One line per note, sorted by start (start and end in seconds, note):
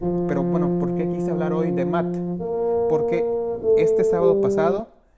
0.01 2.39 F3
2.39 3.59 A#3
3.61 4.18 A3
4.18 4.78 G3